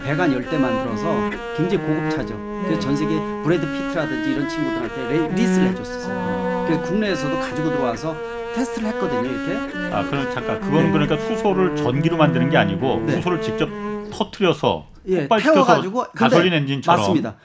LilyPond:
\new Staff \with { instrumentName = "cello" } { \time 4/4 \tempo 4 = 136 cis'4 c'4 gis4 ais4 | dis4 gis2. | cis'4 dis'4 e'4 ais4 | fis4 b2. |
c'4 b4 ais2 | b4 cis'4 d'8 cis'8 b8 a8 | g4 a4 d4 e4~ | e4 a,4 a4 gis4 | }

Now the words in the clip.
배관 10대 만들어서 굉장히 고급 차죠. 네. 그래서 전 세계 브래드 피트라든지 이런 친구들한테 레, 리스를 해줬었어요. 어. 그래서 국내에서도 가지고 들어와서 테스트를 했거든요. 이렇게. 네. 아 그럼 잠깐 그거는 네. 그러니까 수소를 전기로 만드는 게 아니고 네. 수소를 직접 터트려서 예, 태워가지고 가솔린 엔진처럼 맞습니다.